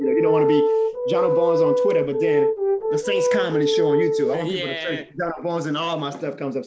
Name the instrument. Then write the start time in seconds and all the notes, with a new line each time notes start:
horn
0.00 A4
0.93 B4
2.11 A4
2.56 G4
2.81 A4
3.03 B4
3.49 A4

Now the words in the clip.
You know, you don't want to be Jono Barnes on Twitter, but then the Saints Comedy Show on YouTube. I want people yeah. to search John Bones and all my stuff comes up.